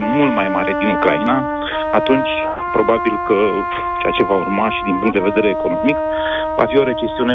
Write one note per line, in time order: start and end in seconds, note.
0.00 1.71 D4
1.71 2.56 D#4
2.57 5.14 F4
5.15 7.29 D#4